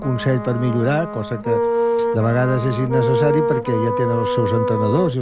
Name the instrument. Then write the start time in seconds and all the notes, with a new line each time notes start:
bassoon
0.00 G#3
1.43 A#3
2.19 G#3
2.89 A#3
3.63 B3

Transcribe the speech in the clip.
consell per millorar, cosa que de vegades és innecessari perquè ja tenen els seus entrenadors i